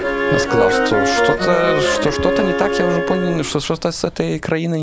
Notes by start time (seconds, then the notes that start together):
0.00 C#3 F4 G#4 C#5
0.45 A#3 C#4 A#4 F#5
0.70 C4 D#4
0.89 C#4 F4 G#4 F5
1.14 A#3 C#5
1.36 F#3 F#4 A#4 D#5
1.61 G#3 C5
1.83 F4 C#5
1.95 D#4
2.07 C#3 F4 G#4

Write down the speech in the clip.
сказал, что что-то что что-то не так, я уже понял, что что-то с этой краиной